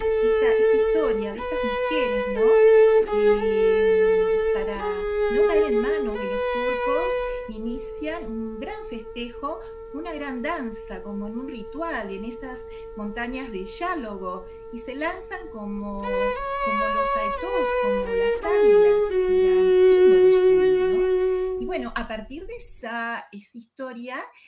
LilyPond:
\new Staff \with { instrumentName = "viola" } { \time 4/4 \tempo 4 = 88 a'2 b'4. a'8~ | a'8 gis'8 a'2 gis'4~ | gis'4 b'2 a'4~ | a'1~ |
a'1~ | a'2.~ a'8 b'8 | cis''4. b'4 ais'8 gis'4 | fis'1 | }